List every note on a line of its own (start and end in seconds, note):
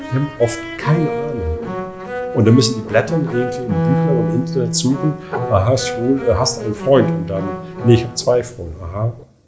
0.00 0.39 D#4
0.39 0.80 E4
0.82 1.64 A#3
1.65 2.06 F#3
2.06 2.44 B3
2.44 2.85 A3
2.89 3.07 G#3
3.07 3.28 E3
3.31 3.69 B3
3.69 4.92 E3
4.92 5.33 F#3
5.36 5.76 B2
5.76 6.17 B3
6.18 6.58 A#3
6.58 6.78 G#3
6.78 6.97 F#3
6.97 7.38 E3
7.39 7.79 F#3
7.79 8.20 B2